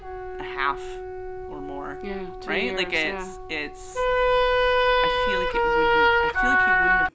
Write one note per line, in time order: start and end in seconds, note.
0.00 3.95 F#4
3.95 5.53 B4
5.53 6.32 A#4
6.34 7.09 F#4